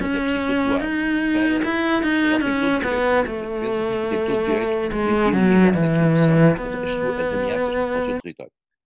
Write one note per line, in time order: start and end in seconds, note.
0.00 0.80 C#4
0.80 1.62 D#4
1.64 2.02 E4
2.02 2.40 D#4
2.40 2.81 C#4
2.83 3.24 B3
3.26 4.91 A3
4.91 5.32 G#3
5.32 5.73 F#3
5.74 6.56 E3
6.57 8.20 B3